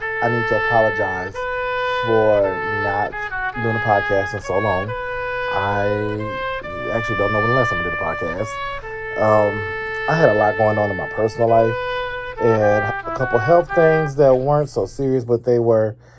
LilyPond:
\new Staff \with { instrumentName = "oboe" } { \time 4/4 \tempo 4 = 136 a'2. b'4~ | b'4. a'4. gis'8 fis'8 | gis'2 cis''4 b'4~ | b'2 c''4 d''4~ |
d''2. cis''4 | a'1~ | a'2 b'2 | a'8 g'4 e'8 fis'4 g'4 | }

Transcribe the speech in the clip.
I need to apologize for not doing a podcast in so long. I actually don't know when the last time I did a podcast. Um, I had a lot going on in my personal life and a couple health things that weren't so serious, but they were